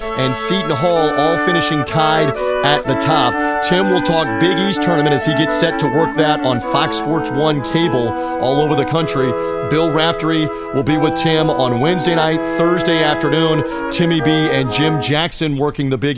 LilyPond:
<<
  \new Staff \with { instrumentName = "flute" } { \time 4/4 \tempo 4 = 127 e''2 fis''2 | e''4 d''4 e''4 fis''4 | g''2 fis''4 e''4 | g''16 a''8. fis''2. |
gis''4 fis''2 e''4~ | e''2. g''4 | fis''2 e''2 | b'4 cis''8 b'8 ais'4 gis'4 | }
  \new Staff \with { instrumentName = "oboe" } { \time 4/4 cis''2 d''2 | cis''4 b'4 a'2 | b'4 a'2.~ | a'2 cis''4 b'4~ |
b'1~ | b'1~ | b'4. a'8 gis'2~ | gis'4 ais'8 gis'8 g'4 dis'4 | }
  \new Staff \with { instrumentName = "clarinet" } { \time 4/4 a'1~ | a'8 g'8 fis'4 e'4 d'4~ | d'4 e'4 d'4 cis'8 d'8 | e'8 cis'8 d'4 e'4 dis'4 |
e'2 dis'4 gis'4~ | gis'2. e'4~ | e'4 dis'4 e'2~ | e'2 ais8 b16 cis'16 b4 | }
  \new Staff \with { instrumentName = "bassoon" } { \time 4/4 a2 d'2 | a4 b4 cis'4 d'4 | b4 cis'4 d'4 a8 b8 | cis'8 a8 d'8 cis'8 b8 a4. |
gis8 a8 b2 e4~ | e2 e'4 e4 | b4 b,4 e2~ | e8 dis8 cis4 dis4 gis,4 | }
>>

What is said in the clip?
and Seton Hall all finishing tied at the top. Tim will talk Big East tournament as he gets set to work that on Fox Sports One cable all over the country. Bill Raftery will be with Tim on Wednesday night, Thursday afternoon. Timmy B and Jim Jackson working the Big